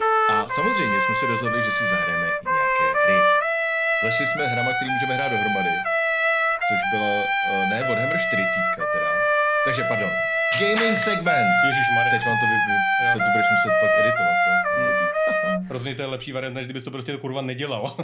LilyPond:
\new Staff \with { instrumentName = "trumpet" } { \time 4/4 \tempo 4 = 123 a'4 c''2 d''4~ | d''4 c''4 d''4 e''4~ | e''4 fis''4 g''2 | e''4. f''8 g''2 |
e''2 d''2 | e''2. f''4 | g''4 gis''4 g''4 f''4 | dis''4 f''4 d''4 dis''4 | }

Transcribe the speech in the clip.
A samozřejmě jsme se rozhodli, že si zahrajeme i nějaké hry. Začali jsme hrama, který můžeme hrát dohromady, což byla uh, ne Warhammer 40 teda. Takže pardon, gaming segment. Ježišmarja. Teď vám to, vy, vy, Jo, teď no. to budeš muset pak editovat, co? Hmm. Rozhodně to je lepší variant, než kdybys to prostě kurva nedělal.